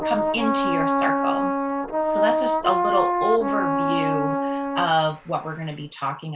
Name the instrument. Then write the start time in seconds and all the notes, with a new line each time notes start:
trombone
0.00 D#4
0.36 C#4
1.88 D#4
2.63 F4
3.39 C#4